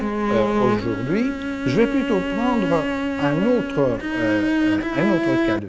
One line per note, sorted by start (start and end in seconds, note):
0.00 0.79 G#3
0.79 3.99 C#4
4.00 4.80 D#4
4.81 5.59 E4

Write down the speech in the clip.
euh, aujourd'hui, je vais plutôt prendre un autre, euh, euh, un autre cas de